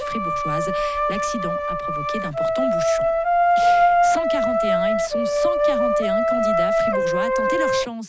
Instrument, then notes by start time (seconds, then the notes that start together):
flute
0.00 D5
2.32 E5
3.24 F5
4.15 E5
5.10 D5
6.01 E5
6.92 C5